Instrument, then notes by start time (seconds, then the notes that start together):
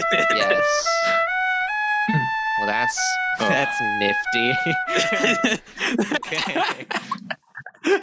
trumpet
0.00 E5
0.39 D5
0.84 E5
1.27 F#5
1.68 G#5
2.08 A5
2.96 F#5
3.39 G#5
4.24 F#5
4.86 E5